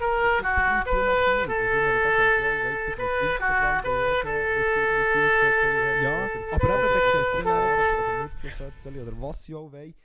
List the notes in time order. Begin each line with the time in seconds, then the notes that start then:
0.00 A#4
0.42 F#4
0.85 B4
1.47 A4
2.98 B4
3.39 F#4
3.83 B4
4.24 A4
6.59 B4
7.44 A4